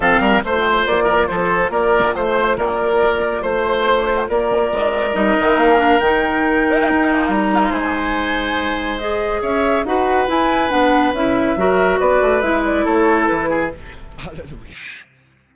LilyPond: <<
  \new Staff \with { instrumentName = "flute" } { \time 4/4 \tempo 4 = 140 f''4 c''4 d''4 c''4 | d''4 c''4 d''2 | c''2 d''2 | dis''4 f''4 g''2~ |
g''4 ais''4 gis''2~ | gis''4 dis''4 e''4 fis''4 | gis''4 fis''4 e''2 | d''4 e''8 d''8 cis''4 b'4 | }
  \new Staff \with { instrumentName = "oboe" } { \time 4/4 a'8 ais'8 c''4. ais'8 a'4 | ais'4 c''4 ais'2 | c''2 ais'2~ | ais'1~ |
ais'2 c''2~ | c''2 cis''4 b'4~ | b'2. ais'4 | b'2 a'4. gis'8 | }
  \new Staff \with { instrumentName = "clarinet" } { \time 4/4 c'4 f'2.~ | f'1~ | f'1 | dis'4. d'8 dis'2~ |
dis'1~ | dis'4 gis'2 fis'4 | e'4 d'4 e'4 fis'4~ | fis'4 e'2. | }
  \new Staff \with { instrumentName = "bassoon" } { \time 4/4 f8 g8 a4 ais4 f4 | ais4 a4 ais2 | a2 ais4 gis4 | g8 dis8 ais4 dis2 |
dis'4 g4 gis2~ | gis2 cis'4 dis'4 | e'4 b4 cis'4 fis4 | b8 a8 gis4 a4 e4 | }
>>